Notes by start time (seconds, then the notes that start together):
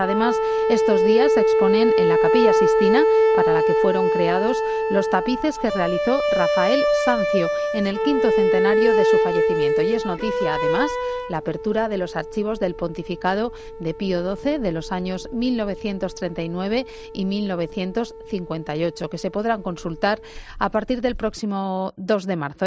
0.00 A4
5.68 D5
7.92 A4
10.19 B4
11.32 A4